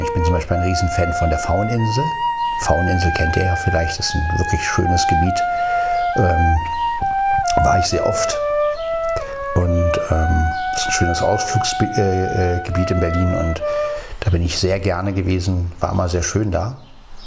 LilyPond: \new Staff \with { instrumentName = "flute" } { \time 4/4 \tempo 4 = 137 ais'4 f''2. | ais''2 g''2~ | g''4 gis''2 g''4 | f''2 g''4 ais''4 |
g''4 f''4 e''4 d''4 | e''4 cis''4 d''4 fis''4~ | fis''1~ | fis''4 e''2 d''4 | }